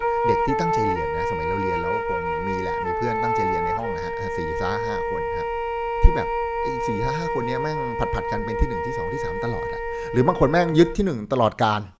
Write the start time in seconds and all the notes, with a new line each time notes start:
0.00 A#4
0.47 A4
0.95 A#4
2.84 A4
3.82 A#4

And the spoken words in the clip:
เด็กที่ตั้งใจเรียนนะ สมัยเราเรียนแล้วคงมีแหละมีเพื่อนตั้งใจเรียนในห้องนะฮะสี่ซ้าห้าคนครับที่แบบไอ้สี่ห้าคนเนี้ยแม่งผัดผัดกันเป็นที่หนึ่งที่สองที่สามตลอดอะหรือบางคนแม่งยึดที่หนึ่งตลอดการ